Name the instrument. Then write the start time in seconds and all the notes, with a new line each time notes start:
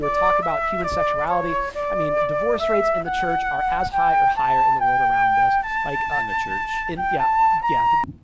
flute
0.01 D5
0.42 E5
0.83 D5
1.28 C#5
1.74 D5
2.59 E5
3.04 F#5
3.91 G5
4.35 A5
4.79 G5
5.63 A5
6.97 G5
7.17 A5
7.61 A#5